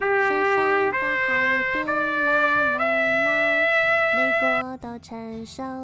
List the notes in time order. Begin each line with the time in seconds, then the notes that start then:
0.00 G4
0.92 C5
1.87 D5
2.78 E5